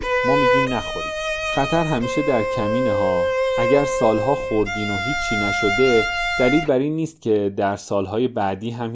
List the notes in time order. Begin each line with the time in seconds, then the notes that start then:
0.02 B4
0.67 D#5
2.00 C5
4.65 F5